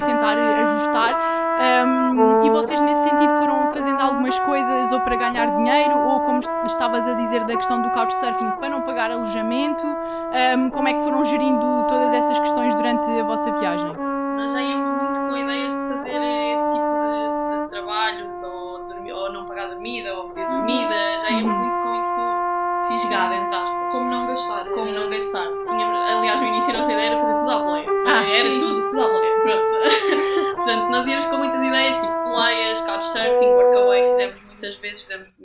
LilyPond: \new Staff \with { instrumentName = "trombone" } { \time 4/4 \tempo 4 = 56 d'4 e'4 a8 d'4 cis'8 | fis'4 d'4 e'4 fis'4 | e'2 d'2~ | d'4 cis'2 d'4~ |
d'8 f'2~ f'8 e'4 | f'2. g'4 | f'4 d'4 g'4 a'4 | g'8 f'8 e'2 b4 | }